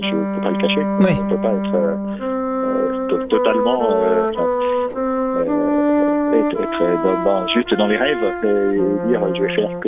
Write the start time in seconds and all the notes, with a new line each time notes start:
0.00 G3
2.18 C4
3.29 B3
3.78 A3
4.33 B3
4.93 C4
5.45 D4
6.54 E4
7.65 F4
8.76 F3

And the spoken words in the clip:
je peux pas le cacher oui. on peut pas être euh, totalement euh, euh, être, être dans, dans, juste dans les rêves et dire je vais faire que